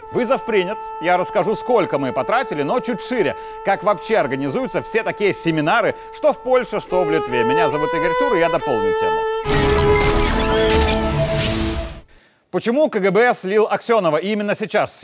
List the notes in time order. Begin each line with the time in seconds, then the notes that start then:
0.00 A4
6.89 G#4
7.30 A4
7.73 B4
8.59 A4
9.44 G#4
10.32 A4